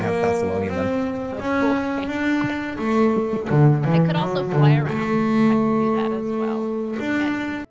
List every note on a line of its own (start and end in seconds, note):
0.00 0.69 A#3
0.69 1.39 C4
1.39 2.07 C#4
2.07 2.77 D4
2.78 3.48 A3
3.49 3.84 D3
3.84 4.18 E3
4.18 4.52 F#3
4.52 4.87 D3
4.88 6.97 A3
6.99 7.65 D4